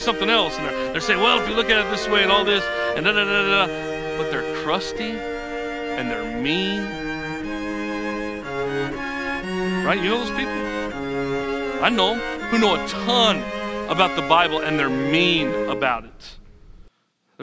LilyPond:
<<
  \new Staff \with { instrumentName = "violin" } { \time 4/4 \tempo 4 = 121 dis''2 f''4 dis''4~ | dis''4 d''4 dis''2~ | dis''2 f''2~ | f''4 g''2 gis''4~ |
gis''4 f''8 fis''8 gis''4 ais''4 | gis''4. fis''8 f''2 | fis''4 f''4 dis''2 | f''4 dis''4 cis''4 c''4 | }
  \new Staff \with { instrumentName = "viola" } { \time 4/4 ais'4 c''4 d''4 c''4~ | c''4 ais'2.~ | ais'1~ | ais'2. c''4~ |
c''4 gis'4 cis''2~ | cis''4 c''4 gis'2 | ais'8 c''8 cis''2 c''4 | cis''4 ais'2 gis'4 | }
  \new Staff \with { instrumentName = "cello" } { \time 4/4 g'2 gis'4 g'4 | fis'4 f'4 g'2~ | g'2 d'2~ | d'4 dis'2.~ |
dis'4 cis'8 dis'8 f'4 fis'8 f'8 | dis'8 cis'8 dis'4 cis'2~ | cis'8 dis'8 f'8 cis'8 ais'4 gis'4~ | gis'4 g'4. dis'4. | }
  \new Staff \with { instrumentName = "cello" } { \time 4/4 dis'4 c'4 b4 c'8 ais8 | a4 ais4 dis2~ | dis2 ais2~ | ais4 dis'4 dis4 gis4~ |
gis4 cis4 cis'4 fis4 | gis2 cis4 cis'8 c'8 | ais4 gis4 g4 gis4 | cis'4 dis'4 dis4 gis4 | }
>>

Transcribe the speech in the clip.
something else and they're, they're saying, well, if you look at it this way and all this, and da da da da. But they're crusty and they're mean. Right? You know those people? I know them who know a ton about the Bible and they're mean about it. There